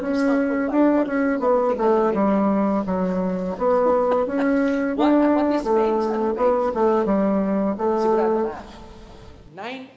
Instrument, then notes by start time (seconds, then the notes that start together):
bassoon
0.00 C#4
0.71 D4
1.06 C#4
1.39 B3
1.77 A3
2.13 G3
2.86 F#3
3.57 B3
4.26 C#4
4.97 D4
5.63 A3
6.36 B3
6.74 A3
7.05 G3
7.77 A3